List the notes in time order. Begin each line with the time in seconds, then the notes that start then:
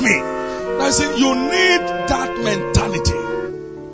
0.00 C4 F#4 A4 D#5
0.64 A#3 A#4
1.18 A3 F4 C5 F5
1.79 F3
2.35 A#3 C#5
2.90 A#4